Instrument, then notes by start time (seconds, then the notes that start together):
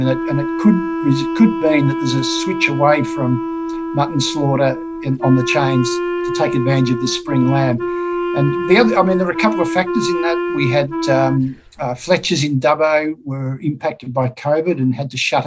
clarinet
0.00 E4
5.19 F4
7.23 E4
7.76 F4
9.30 E4
9.82 F4
10.87 E4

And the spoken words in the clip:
And it, and it could, it could mean that there's a switch away from mutton slaughter in, on the chains to take advantage of this spring lamb. And the other, I mean, there are a couple of factors in that. We had um, uh, Fletchers in Dubbo were impacted by COVID and had to shut